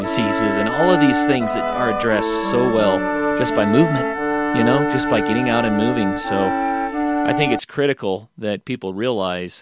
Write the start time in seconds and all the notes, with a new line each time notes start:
0.00 C#4 E4 A4 E5
0.69 D4 F#5
1.37 G#3 B3 B4 E5
1.73 D5
2.06 A3 E4 A4 C#5
2.42 G3
2.75 F#3 D4 D5
3.12 D3
3.44 A3 E5
3.81 C#4
4.14 D3 D4 F#5
5.52 D4
6.22 C#4 E4 G5
6.90 D4 F#5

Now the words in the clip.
diseases, and all of these things that are addressed so well just by movement, you know, just by getting out and moving. So I think it's critical that people realize